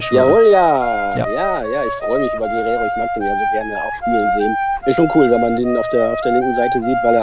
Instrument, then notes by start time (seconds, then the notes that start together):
flute
0.00 D#5
0.79 F5
1.21 D#5
1.61 C#5
2.00 D#5
2.41 F5
3.19 G5
3.59 G#5
4.01 F5
4.39 G5
4.81 F5
5.62 D#5
6.22 F5
6.41 G5
6.81 F5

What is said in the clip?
Schürrle. Jawohl, ja. ja. Ja, ja, ich freue mich über Guerrero. Ich mag den ja so gerne auch spielen sehen. Ist schon cool, wenn man den auf der, auf der linken Seite sieht, weil er